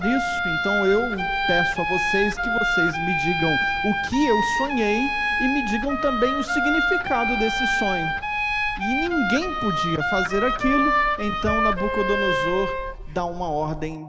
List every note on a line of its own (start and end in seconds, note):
0.00 1.17 F5
1.17 1.75 G5
1.75 2.34 G#5
2.36 2.93 F5
2.93 4.10 G5
4.11 4.69 A#5
4.69 5.86 G#5
5.88 6.47 D#5
6.47 7.04 F5
7.04 8.21 G5
8.21 8.80 G#5
8.80 9.09 G5
9.09 9.39 F5
9.41 9.99 D#5
9.99 10.28 F5
10.29 10.59 D#5
10.59 11.17 D5
11.17 11.46 D#5
11.46 11.75 D5
11.76 12.94 C5